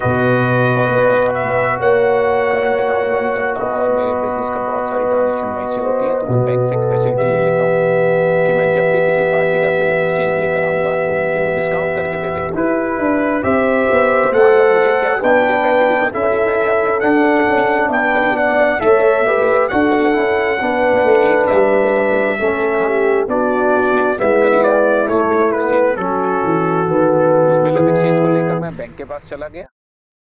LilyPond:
<<
  \new Staff \with { instrumentName = "trumpet" } { \time 4/4 \tempo 4 = 67 dis''4. e''8 fis''2 | dis''1 | e''1~ | e''2 b'4 e''4 |
fis''4 g''4 e''4 fis''4 | g''8 fis''8 e''4 fis''2 | e''2 d''4 e''8 d''8 | cis''8 b'8 a'2 gis'4 | }
  \new Staff \with { instrumentName = "horn" } { \time 4/4 b'2 cis''2 | b'2~ b'8 c''8 fis'8 a'8 | g'1~ | g'2. c''4~ |
c''4 b'4 a'2 | b'8 d''8 cis''8 b'8 a'4 b'4~ | b'4 a'8 g'8 fis'4 e'4~ | e'4 fis'2 e'4 | }
  \new Staff \with { instrumentName = "trombone" } { \time 4/4 fis'1~ | fis'2. b4~ | b1~ | b2 e'4 g'4 |
a'4 d'4 e'4 d'4~ | d'4 a'8 g'8 fis'8 e'8 d'4~ | d'4 cis'4 d'4 b4 | a8 b8 cis'4 b2 | }
  \new Staff \with { instrumentName = "tuba" } { \time 4/4 b,4 b4 ais2 | b2. b,4 | e1~ | e2 e'8 d'8 c'8 b8 |
a4 b4 cis'4 d'8 cis'8 | b4 a4 d'8 cis'8 b8 a8 | g4 a4 b4 gis4 | a4 fis8 e8 dis4 e4 | }
>>